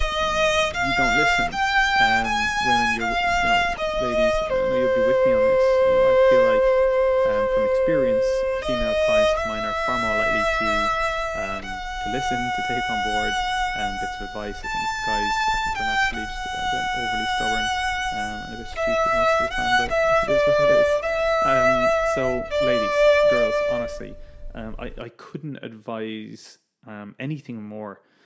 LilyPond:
\new Staff \with { instrumentName = "violin" } { \time 4/4 \tempo 4 = 80 dis''4 f''4 g''4 gis''4 | f''4 dis''4 c''2~ | c''2.~ c''8 dis''8~ | dis''8 e''2. fis''8~ |
fis''2.~ fis''8 a''8~ | a''4 g''8 fis''2~ fis''8~ | fis''4 e''4 fis''8 e''8 d''4 | e''2 d''2 | }